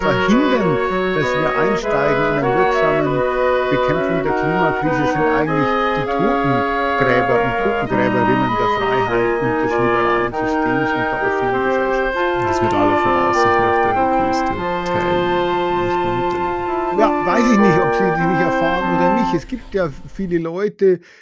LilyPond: <<
  \new Staff \with { instrumentName = "flute" } { \time 4/4 \tempo 4 = 99 cis''2 dis''4 e''4 | fis''8 e''8 dis''4. e''8 fis''4~ | fis''4 gis''4 f''2~ | f''4 ais''4 b''8 ais''8 gis''4~ |
gis''4 g''2. | a''2 g''2 | a''1~ | a''4 g''2 a''4 | }
  \new Staff \with { instrumentName = "oboe" } { \time 4/4 ais'8 b'8 cis''2 b'4 | cis''4 b'2 ais'4 | b'8 cis''8 dis''4 cis''2~ | cis''4 dis''2. |
d''4 ais'2 c''4~ | c''4 d''2 c''4~ | c''1 | d''2 c''2 | }
  \new Staff \with { instrumentName = "clarinet" } { \time 4/4 fis'2. gis'4 | fis'1 | dis'4 gis'2. | ais'4 dis'4 gis'8 g'8 f'8 dis'8 |
f'4 dis'4. g'4. | f'2. e'4 | f'1~ | f'2 e'4 c'4 | }
  \new Staff \with { instrumentName = "bassoon" } { \time 4/4 fis8 gis8 ais8 fis8 b8 ais8 gis4 | ais4 b4. cis'8 dis'4 | b8 ais8 c'4 cis'4. c'8 | ais8 gis8 g4 gis4 ais4~ |
ais4 dis4 dis'4 c'4 | f'8 e'8 d'8 c'8 ais4 c'4 | f2. f'8 e'8 | d'8 c'8 ais4 c'4 f4 | }
>>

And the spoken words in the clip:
verhindern, dass wir einsteigen in einen wirksamen Bekämpfung der Klimakrise, sind eigentlich die Toten Gräber und Totengräberinnen der Freiheit und des liberalen Systems und der offenen Gesellschaft. Das wird aller Voraussicht nach der größte Teil nicht mehr miterleben. Ja, weiß ich nicht, ob sie die nicht erfahren oder nicht. Es gibt ja viele Leute,